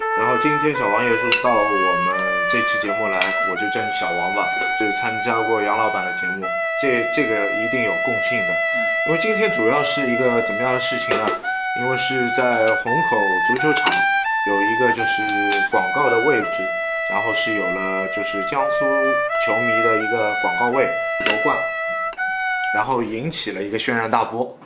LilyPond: \new Staff \with { instrumentName = "trumpet" } { \time 4/4 \tempo 4 = 84 a'4 b'4 cis''4 d''4 | e''4 fis''2.~ | fis''4 e''2.~ | e''1 |
fis''2 a''4 fis''8 g''8 | a''4 g''4 fis''4 e''4~ | e''2 d''4 e''4 | fis''4 e''2 fis''4 | }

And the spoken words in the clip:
然后今天小王爷叔到我们这期节目来，我就叫你小王吧。就是参加过杨老板的节目，这这个一定有共性的。因为今天主要是一个怎么样的事情呢？因为是在虹口足球场有一个就是广告的位置，然后是有了就是江苏球迷的一个广告位夺冠，然后引起了一个轩然大波。